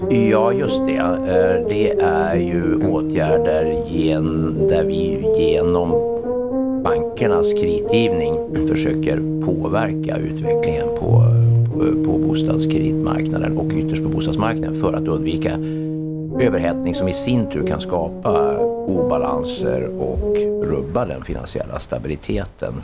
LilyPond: \new Staff \with { instrumentName = "tuba" } { \time 4/4 \tempo 4 = 92 g4 c'4 ais8 gis8 g8 f8 | dis4 ais4 dis4 g4 | a4 ais8 b8 c'8 ais8 gis4 | ais4 dis2. |
ais4 ais,4 dis2~ | dis1~ | dis4 c'4 cis'4 fis4 | gis8 ais8 b4 fis4 gis4 | }